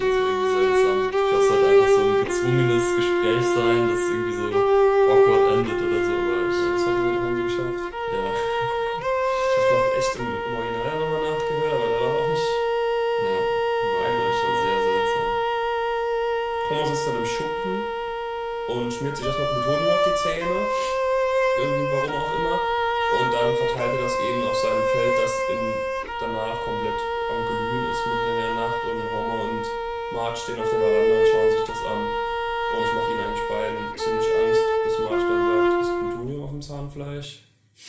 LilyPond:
\new Staff \with { instrumentName = "violin" } { \time 4/4 \tempo 4 = 53 fis'4 g'4 f'2 | g'4 f'2 ais'4 | c''4 ais'2.~ | ais'1~ |
ais'4 d''4 c''4. ais'8~ | ais'4 c''2 ais'4~ | ais'2. a'4 | ais'2 a'4 f'4 | }